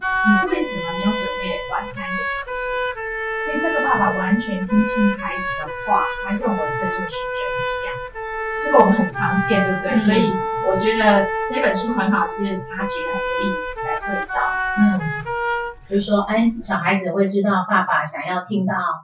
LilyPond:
\new Staff \with { instrumentName = "oboe" } { \time 4/4 \tempo 4 = 122 fis'4 b'2. | cis''4 b'4 a'2~ | a'4. b'4 cis''4 b'8~ | b'4 a'4. b'4.~ |
b'8 a'2 g'4.~ | g'8 a'2.~ a'8~ | a'2 b'2 | a'8 g'8 fis'4. gis'8 ais'4 | }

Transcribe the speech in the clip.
你为什么没有准备晚餐给他吃？所以这个爸爸完全听信孩子的话，他认为这就是真相。这个我们很常见，对不对？嗯所以我觉得这本书很好，是他举了很多例子来对照。嗯，就说哎，小孩子会知道爸爸想要听到